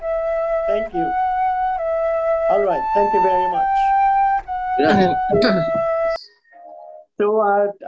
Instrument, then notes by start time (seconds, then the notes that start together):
flute
0.00 E5
0.91 F#5
1.77 E5
2.68 A5
3.53 G5
4.45 F#5
5.33 E5